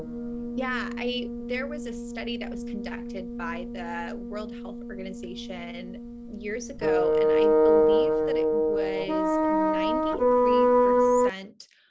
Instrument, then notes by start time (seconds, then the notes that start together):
bassoon
0.00 A#3
6.81 D#3
9.06 D#4
10.17 B3